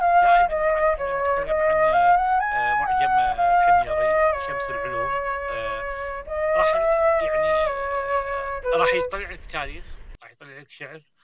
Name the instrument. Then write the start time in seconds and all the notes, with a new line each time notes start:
flute
0.00 F5
0.48 D#5
0.97 C#5
1.46 D#5
1.92 F5
2.16 F#5
2.39 G#5
2.86 F#5
3.36 F5
3.86 D#5
4.32 C#5
6.26 D#5
6.73 E5
7.21 D#5
7.66 C#5
8.62 B4